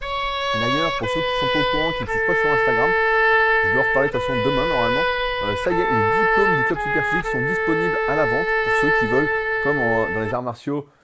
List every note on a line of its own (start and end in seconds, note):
0.00 1.02 C#5
1.02 2.05 B4
2.07 4.12 A4
4.12 5.68 B4
5.69 6.72 A4
6.75 7.23 G#4
7.23 10.34 A4